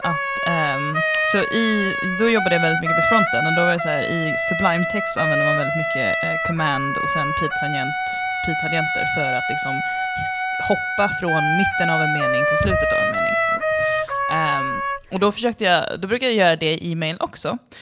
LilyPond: \new Staff \with { instrumentName = "trumpet" } { \time 4/4 \tempo 4 = 128 cis''2 dis''4 cis''4~ | cis''4 fis''4 e''4 fis''4 | e''2. dis''4 | e''2 cis''2 |
fis''1~ | fis''1 | g''4 fis''4 d''4 dis''4 | e''4 dis''4 cis''2 | }